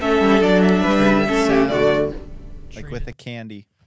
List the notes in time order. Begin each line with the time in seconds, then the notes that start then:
0.00 A3 C#4 A4 E5
0.20 G3
0.40 F#3 D4 D5
0.62 E5
0.81 G3 B4
1.27 A3 C#4 A4
1.48 G4
1.68 D3 A3 F#4 D5